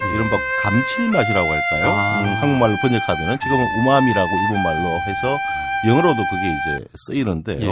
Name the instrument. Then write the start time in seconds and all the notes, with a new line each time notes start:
trumpet
0.00 C5
1.11 F5
2.24 G5
3.40 A5
4.53 G5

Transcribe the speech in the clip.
예. 이른바 감칠맛이라고 할까요? 아. 음, 한국말로 번역하면은 지금은 우마미라고 일본말로 해서 영어로도 그게 이제 쓰이는데요.